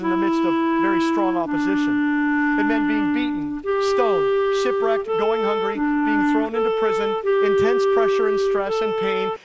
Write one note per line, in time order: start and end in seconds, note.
0.00 1.44 E4
1.44 3.61 D4
3.63 5.05 G4
5.05 5.75 A4
5.75 6.47 D4
6.51 7.23 A4
7.23 8.65 G4
8.65 9.36 A4